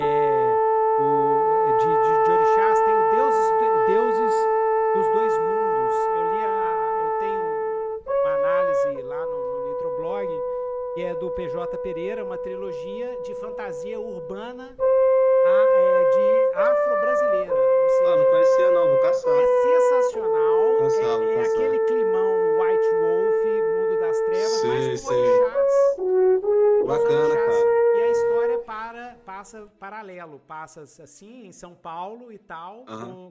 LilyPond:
\new Staff \with { instrumentName = "horn" } { \time 4/4 \tempo 4 = 67 a'1~ | a'1~ | a'4 cis''4 b'2~ | b'1~ |
b'8 c''2 d''4 c''8~ | c''4. b'4 a'4.~ | a'1 | b'8 cis''8 fis'8 gis'8 ais'2 | }